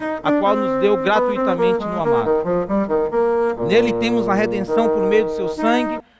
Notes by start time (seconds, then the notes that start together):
0.00 D#4
0.24 D4
0.44 C4
1.12 B3
1.35 C4
1.57 A#3
1.79 G#3
2.03 A#3
2.23 D#3
2.43 F3
2.68 G3
2.87 D#3
3.11 A#3
3.56 A#2
4.66 D#3
5.56 D#4